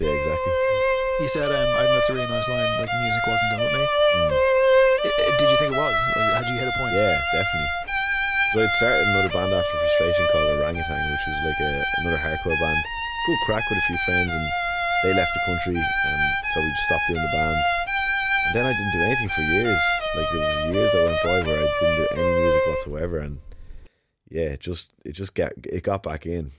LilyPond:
\new Staff \with { instrumentName = "violin" } { \time 4/4 \tempo 4 = 84 c''2 d''4 dis''4 | f''4 d''4 c''4 d''4 | e''4 f''2 g''4 | f''4 d''2 g''4~ |
g''4. gis''8 ais''4 gis''8 g''8 | f''2 g''4 gis''4 | f''4 g''4 gis''4 g''8 f''8 | dis''4 d''8 dis''16 f''16 d''4 c''4 | }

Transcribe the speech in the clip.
Yeah, exactly. You said, um, I think that's a really nice line. Like music wasn't done with me. Mm. I- I- Did you think it was? Like, had you hit a point? Yeah, definitely. Because I'd started another band after Frustration called Orangutan, which was like a another hardcore band. Good crack with a few friends, and they left the country, and so we just stopped doing the band. And then I didn't do anything for years. Like there was years that went by where I didn't do any music whatsoever, and yeah, it just it just got it got back in.